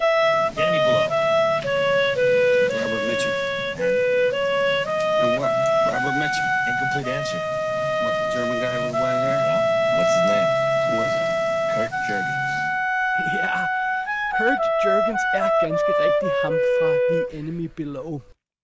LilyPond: \new Staff \with { instrumentName = "clarinet" } { \time 4/4 \tempo 4 = 111 e''4 dis''4 e''4 cis''4 | b'4 cis''2 b'4 | cis''4 dis''4 e''4 fis''4~ | fis''4 dis''2.~ |
dis''8 e''2.~ e''8~ | e''2 fis''2~ | fis''2 gis''8 fis''8 e''4 | fis''8 e''8 d''4 cis''8 b'4. | }